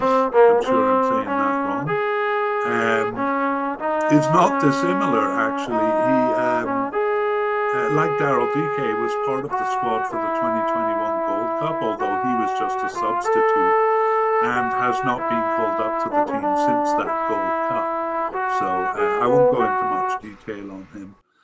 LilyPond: \new Staff \with { instrumentName = "trombone" } { \time 4/4 \tempo 4 = 95 c'8 ais8 c'4 cis'4 gis'4~ | gis'4 cis'4 dis'4 cis'4~ | cis'4 dis'4. cis'8 gis'4~ | gis'2. fis'4 |
e'2. fis'4~ | fis'8 f'8 a'2 fis'4 | e'4. d'16 cis'16 d'4 e'4~ | e'4 fis'4 gis'8 b8 fis'4 | }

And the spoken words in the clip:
I'm sure I'm saying that wrong, um, is not dissimilar actually. He um, uh, like Daryl Dike, was part of the squad for the 2021 Gold Cup, although he was just a substitute and has not been called up to the team since that Gold Cup. So uh, I won't go into much detail on him.